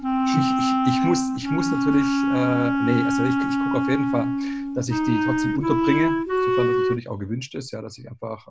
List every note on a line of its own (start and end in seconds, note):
0.00 1.40 C4
1.41 4.87 C#4
4.87 5.57 D#4
5.59 6.25 E4
6.25 6.95 F#4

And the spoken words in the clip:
Ich, ich, ich, muss, ich muss natürlich, äh, nee, also ich, ich gucke auf jeden Fall, dass ich die trotzdem unterbringe, sofern das natürlich auch gewünscht ist, ja, dass ich einfach